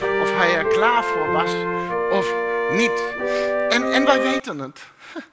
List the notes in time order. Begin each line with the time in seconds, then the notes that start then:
0.00 G3 G4 A#4 D5
0.61 A3 A4 C5
0.93 F4
1.27 F3
1.89 A#3 A#4 D5
3.17 B3 G4 D5
3.78 C4 C5 D#5